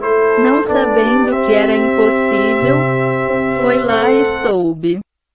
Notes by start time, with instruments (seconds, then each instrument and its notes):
0.00 tuba A3, trombone E4, horn A4, trumpet C5
0.67 tuba B3, trombone D4, trumpet D5
1.00 horn G4
1.29 tuba C4, trombone C4, trumpet E5
2.61 tuba C3
3.27 tuba C4
3.56 tuba B3
3.88 tuba A3, horn A4, trumpet F#5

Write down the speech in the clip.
Não sabendo que era impossível, foi lá e soube.